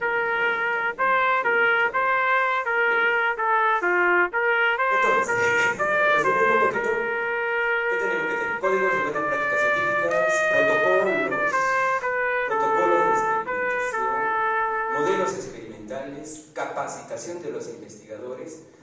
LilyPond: \new Staff \with { instrumentName = "trumpet" } { \time 4/4 \tempo 4 = 125 ais'2 c''4 ais'4 | c''4. ais'4. a'4 | f'4 ais'4 c''4 ais'4 | d''4 c''4 ais'2~ |
ais'2 c''4 d''4~ | d''4 dis''2 e''8 d''8 | c''4 b'4 a'2 | b'4 a'2. | }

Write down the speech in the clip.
¿no? no también Seguro Social. ¿no? Bien. Entonces, resumiendo un poquito, ¿qué tenemos que tener? Códigos de buenas prácticas científicas, protocolos, protocolos de experimentación, modelos experimentales, capacitación de los investigadores,